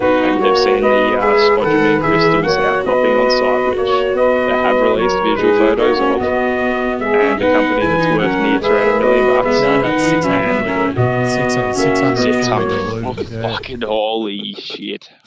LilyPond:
<<
  \new Staff \with { instrumentName = "trumpet" } { \time 4/4 \tempo 4 = 148 b'4 cis''4 dis''4 e''4 | fis''4 e''4 fis''4 dis''4~ | dis''4~ dis''16 cis''4 dis''4.~ dis''16~ | dis''16 cis''4 b'4 cis''4 dis''8.~ |
dis''4~ dis''16 e''4 fis''4 gis''8.~ | gis''16 fis''4 e''4 dis''4 e''8.~ | e''16 fis''4 e''4.~ e''16 dis''4~ | dis''4 e''4 dis''4 cis''4 | }
  \new Staff \with { instrumentName = "saxophone" } { \time 4/4 fis'2 b'2~ | b'2 cis''4 b'4~ | b'4~ b'16 cis''4 b'4.~ b'16~ | b'16 ais'4 gis'4 fis'4.~ fis'16~ |
fis'4~ fis'16 gis'4 b'4.~ b'16~ | b'16 ais'4 b'2~ b'8.~ | b'2~ b'16 ais'8. fis'4~ | fis'1 | }
  \new Staff \with { instrumentName = "viola" } { \time 4/4 dis'4 fis'2 gis'4 | a'4 gis'4 fis'2~ | fis'1~ | fis'4~ fis'16 dis'8 e'8 dis'8 cis'8 b8.~ |
b4.~ b16 cis'8 dis'4 e'8 dis'16~ | dis'16 cis'4 gis'4 fis'4 b8 cis'16~ | cis'16 dis'4 cis'8 b8 cis'8. b4~ | b4 cis'4 b4 ais4 | }
  \new Staff \with { instrumentName = "tuba" } { \time 4/4 b4 ais4 b4 gis4 | dis4 e4 ais4 b4~ | b4~ b16 ais4 b4.~ b16~ | b16 fis4 gis4 ais4 b8.~ |
b4~ b16 gis4 b4 e8.~ | e16 fis4 gis8 ais8 b4 gis8.~ | gis16 dis8 e8 fis4.~ fis16 b,4 | b4 ais4 b4 fis4 | }
>>